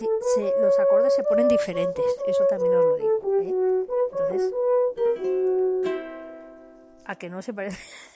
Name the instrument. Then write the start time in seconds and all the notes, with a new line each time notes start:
horn
0.00 A4
0.21 B4
0.41 C#5
1.24 D5
1.71 C#5
1.95 B4
2.17 C#5
2.57 B4
3.00 A4
3.23 G4
3.44 F#4
3.88 B4
4.12 C#5
4.30 F#4
4.51 B4
4.97 A#4
5.18 F#4